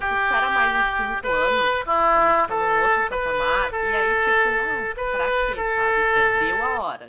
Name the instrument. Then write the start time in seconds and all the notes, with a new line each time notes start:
oboe
0.00 G4
1.23 B4
1.86 E4
2.49 A4
3.11 B4
3.71 A4
4.97 B4
5.56 A4